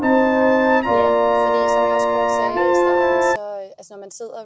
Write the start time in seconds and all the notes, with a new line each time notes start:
0.00 C4 D#4 C5 A5
0.82 A#3 F4 D5 A#5
2.54 F4 C5 A5
2.96 E4